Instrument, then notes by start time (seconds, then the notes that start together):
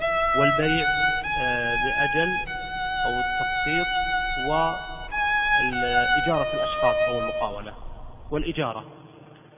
violin
0.00 E5
0.62 F#5
1.23 G#5
2.46 F#5
5.11 G#5
5.71 F#5
6.33 D#5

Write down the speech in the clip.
والبيع آه، بأجل أو التقسيط وإجارة الأشخاص أو المقاولة والإجارة